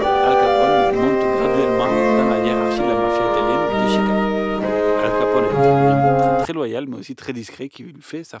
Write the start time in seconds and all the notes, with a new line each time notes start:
0.00 B3 G4 D5 G5
0.46 F5
0.92 C4 C5 D#5
1.38 A#3
1.86 A3 F4
2.77 A#3 A#4 D5
3.24 G#3
3.69 G3 D#4 D#5
4.62 G#3 G#4 C5
5.52 C#3 C#4 F5
6.02 C4